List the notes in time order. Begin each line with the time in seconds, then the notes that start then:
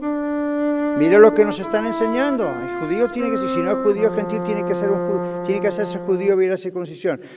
0.00 D4
1.61 E4
2.39 F4
3.18 C4
3.94 F3